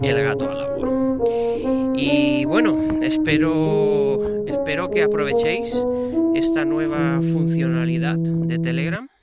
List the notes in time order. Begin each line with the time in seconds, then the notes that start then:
0.00 C#3
0.39 C#4
0.81 C4
1.19 A#3
1.63 C4
2.06 D4
2.45 D#4
3.28 D#3
3.64 G#3
4.49 C#4
4.89 G#3
5.30 A#3
5.71 B3
6.12 E4
6.94 E3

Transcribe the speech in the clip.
el gato al agua. Y bueno, espero, espero que aprovechéis esta nueva funcionalidad de Telegram